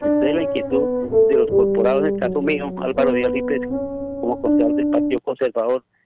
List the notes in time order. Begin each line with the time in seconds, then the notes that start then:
0.01 D4
0.37 C#4
0.70 B3
1.11 A3
1.50 G3
2.22 F#3
2.96 B3
3.70 C#4
4.44 D4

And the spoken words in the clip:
Entonces, la inquietud de los corporados, en el caso mío, Álvaro Díaz Lípez, como concejal del Partido Conservador,